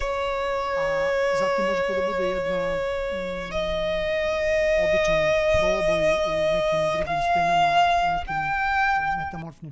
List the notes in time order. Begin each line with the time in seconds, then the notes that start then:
0.00 C#5
3.51 D#5
7.06 F5
8.27 G5